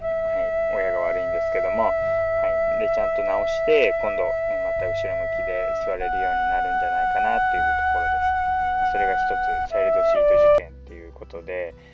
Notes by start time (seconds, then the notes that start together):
0.00 E5
5.97 F#5
9.70 E5
10.15 D5